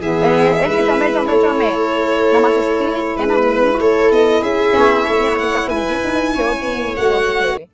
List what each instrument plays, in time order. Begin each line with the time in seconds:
0.00 tuba E3, saxophone B3, viola G#4, violin E5
0.64 tuba G#3, saxophone E4, viola B4
1.27 tuba A3, viola A4, violin C#5
3.16 tuba G#3, violin B4, viola B4
3.79 tuba A3, viola A4, violin C#5
4.11 tuba B3, violin D#5
4.41 tuba C#4, viola G#4, violin E5
4.76 tuba B3
5.04 tuba A3, viola C#5
5.38 violin F#5
5.68 tuba E4, viola B4, violin G#5
6.04 tuba D#4
6.34 tuba C#4, viola C#5
6.64 tuba B3
6.96 tuba A3, saxophone F#4, violin F#5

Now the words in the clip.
Ε, έχει τζαμέ, τζαμέ, τζαμέ. Να μας στείλει ένα μήνυμα για, για να την καθοδηγήσουμε σε ό,τι, σε ό,τι θέλει.